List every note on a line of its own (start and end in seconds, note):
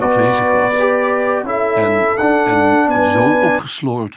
0.00 1.43 B3
0.00 0.71 F#4
0.00 1.43 B4
0.00 1.43 D5
0.78 1.45 G4
1.43 2.14 C#4
1.43 2.16 E4
1.43 2.88 A4
1.43 2.17 E5
2.17 2.87 D4
2.17 3.59 D4
2.17 2.89 F#5
2.87 3.58 B3
2.87 3.59 B4
2.87 3.59 G#5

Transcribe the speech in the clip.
afwezig was. En, en zo opgeslorpt